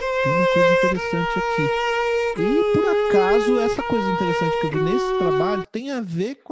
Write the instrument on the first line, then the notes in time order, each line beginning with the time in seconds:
violin
0.00 C5
0.95 A#4
2.36 G#4
3.78 A#4
4.73 F#4